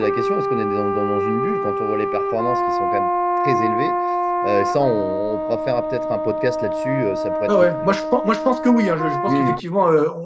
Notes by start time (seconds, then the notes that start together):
0.00 G4
2.37 F4
4.79 D#4
8.98 F4